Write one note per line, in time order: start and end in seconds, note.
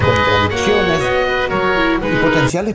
0.00 0.50 G#3
0.00 0.52 G#4
0.00 0.50 B4
0.00 0.49 D#5
0.49 1.00 A#3
0.49 1.75 F#4
0.49 1.25 C#5
0.49 1.00 F#5
1.00 1.50 B3
1.00 1.49 D#5
1.28 1.48 B4
1.48 2.01 F#3
1.48 1.99 A#4
1.48 1.99 C#5
1.75 2.01 E4
2.01 2.50 G#3
2.01 2.50 D#4
2.01 2.24 B4
2.01 2.50 B4
2.24 2.50 A#4